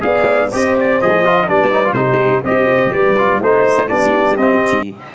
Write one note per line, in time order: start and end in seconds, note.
0.00 0.52 B3
0.00 0.48 G#4
0.00 0.50 D5
0.00 0.49 F5
0.50 1.01 C4
0.50 1.00 G4
0.50 1.46 C5
0.50 0.78 D#5
0.79 1.01 D5
1.01 1.49 F3
1.01 1.24 G#4
1.01 1.49 D#5
1.24 1.47 F4
1.47 1.92 G3
1.47 1.71 D4
1.47 1.95 B4
1.47 1.93 D5
1.71 1.83 D#4
1.84 1.96 F4
1.92 2.40 C3
1.92 2.44 D#4
1.92 2.43 G4
1.92 2.41 C5
2.43 2.91 C4
2.43 3.16 G4
2.43 2.92 C5
2.43 2.92 D#5
2.92 3.41 G3
2.92 3.39 B4
2.92 3.41 D5
3.18 3.42 F4
3.39 3.89 A3
3.39 3.88 D#4
3.39 3.87 C5
3.39 3.88 C5
3.87 4.36 B3
3.87 4.36 D4
3.87 4.83 G4
3.87 4.36 D5
4.36 4.83 C4
4.36 4.83 D#5